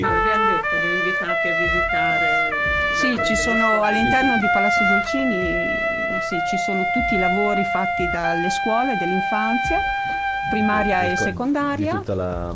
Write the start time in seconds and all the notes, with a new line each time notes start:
0.02 A4
0.63 D5
1.27 E5
1.88 F5
2.51 D5
3.17 E5
3.82 G5
4.42 F5
5.05 E5
6.30 F5
8.22 G5